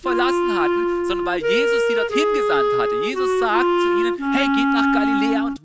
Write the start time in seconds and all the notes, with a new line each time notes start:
0.03 F4
1.40 A#4
2.09 G#4
3.12 F#4
3.49 F4
4.17 C#4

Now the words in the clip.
verlassen hatten, sondern weil Jesus sie dorthin gesandt hatte. Jesus sagt zu ihnen, hey, geht nach Galiläa und